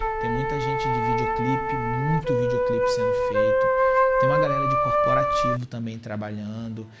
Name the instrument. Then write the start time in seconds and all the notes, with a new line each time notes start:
flute
0.00 A4
2.24 B4
3.33 C5
4.45 D5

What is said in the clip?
tem muita gente de videoclipe, muito videoclipe sendo feito. Tem uma galera de corporativo também trabalhando.